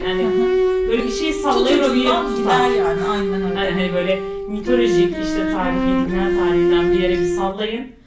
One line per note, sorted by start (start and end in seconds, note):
0.00 0.94 F#4
0.95 4.64 G4
4.65 5.11 F4
5.11 5.59 D#4
5.60 6.07 C4
6.08 7.51 F4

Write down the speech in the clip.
Yani böyle bir şey sallayıp bir yere tutar. gider yani. Aynen öyle. Hani, hani böyle mitolojik işte tarihi dinler tarihinden bir yere bir sallayın.